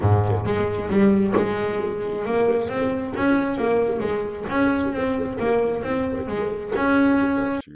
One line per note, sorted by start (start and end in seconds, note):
0.00 0.45 G#2
0.45 0.89 G#3
0.89 1.34 G3
1.36 2.25 G#3
2.25 2.69 A#3
2.69 3.13 C4
3.15 3.57 C#4
3.57 3.99 A#3
3.99 4.44 G#3
4.49 4.93 C#4
4.93 5.38 C4
5.39 5.82 A#3
5.82 6.27 C4
6.27 6.72 G#3
6.75 7.61 C#4